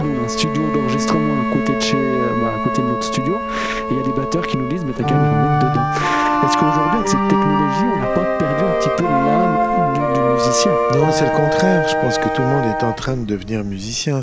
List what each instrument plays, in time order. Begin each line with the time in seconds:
0.00 double bass A3, trombone A4, viola C#5, flute E5
4.99 double bass D3, viola D5, flute F#5
5.74 flute G5
5.99 double bass D4, trombone F4, flute A5
7.00 double bass G3, trombone G4, flute A#5
8.01 double bass C4, viola C5, flute D#5
8.53 double bass A#3
9.01 double bass A3, trombone F4, flute F5
9.98 double bass A#3, viola A#4, flute D5
10.98 double bass D#3, trombone D#4, flute G5
12.01 double bass D#4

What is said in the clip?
Nous, on a un studio d'enregistrement à côté de chez, euh, bah, à côté de notre studio, et il y a des batteurs qui nous disent, mais t'as qu'à les remettre dedans. Est-ce qu'aujourd'hui, avec cette technologie, on n'a pas perdu un petit peu l'âme du, musicien? Non, c'est le contraire. Je pense que tout le monde est en train de devenir musicien.